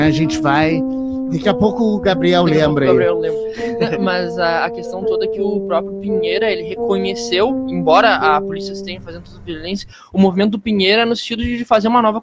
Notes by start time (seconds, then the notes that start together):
0.00 D#4
0.70 C4
1.42 B3
2.13 C4
2.47 A#3
2.84 A3
3.57 A#3
5.01 A3
5.35 G3
6.06 A3
6.76 A#3
7.47 C4
8.19 G3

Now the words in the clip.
A gente vai. Daqui a pouco o Gabriel a lembra o. Gabriel lembra. Mas a, a questão toda é que o próprio Pinheira, ele reconheceu, embora a polícia esteja fazendo toda essa violência, o movimento do Pinheira no sentido de fazer uma nova